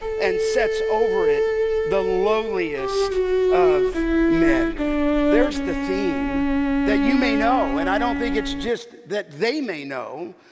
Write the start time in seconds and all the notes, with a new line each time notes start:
0.01 A4
2.77 G4
3.12 F#4
3.94 E4
4.78 D4
5.52 C#4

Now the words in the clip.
and sets over it the lowliest of men. There's the theme that you may know, and I don't think it's just that they may know,